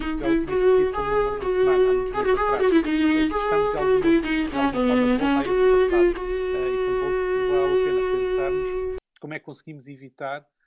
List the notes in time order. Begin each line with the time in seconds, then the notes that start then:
0.00 D#4
0.23 E4
0.47 F#4
0.93 G#4
1.41 F#4
2.13 G#4
2.24 F#4
2.36 G#4
2.60 F#4
2.71 E4
2.84 D#4
3.30 G#4
3.78 F#4
4.03 E4
4.23 D#4
4.52 C#4
4.73 B3
5.19 C#4
5.45 F#4
5.89 F4
6.16 F#4